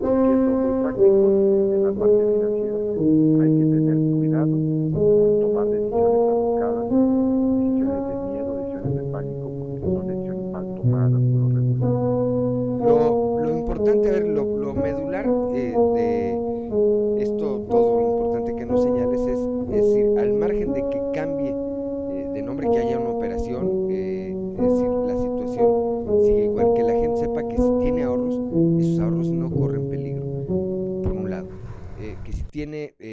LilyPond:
\new Staff \with { instrumentName = "tuba" } { \time 4/4 \tempo 4 = 61 c'4 g4 gis4 dis4~ | dis4 gis4 ais4 c'4 | cis'4 cis4 fis4 b,4 | b4 ais4 gis4 cis'8 b8 |
ais4 gis4 ais4 b4 | gis4 cis'2 ais4 | fis4 b4 ais8 gis8 ais4 | b4 e4 cis4 fis4 | }